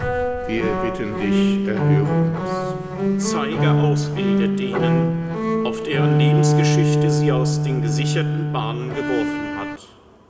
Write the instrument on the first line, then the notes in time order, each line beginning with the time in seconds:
double bass
0.00 B3
0.60 F#3
1.19 G3
1.78 D3
2.05 E3
2.38 F#3
2.96 G3
3.23 A3
3.55 D3
4.15 G3
4.78 E3
5.34 A3
5.93 D3
8.93 D4